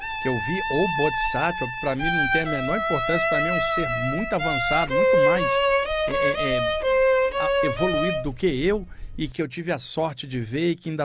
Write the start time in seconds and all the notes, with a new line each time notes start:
0.00 A5
1.98 G5
2.45 E5
4.38 F5
4.89 C5
5.37 C#5
5.85 D#5
6.10 C#5
6.34 D#5
6.82 C5
7.31 C#5
7.76 D#5